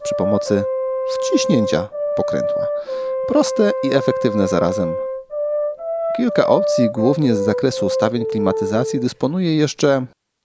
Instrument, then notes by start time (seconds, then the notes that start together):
horn
0.00 D5
0.45 C5
1.91 D5
2.86 C5
5.30 D5
5.78 E5
6.26 D5
6.95 C5
7.19 B4
7.70 C5
8.14 A4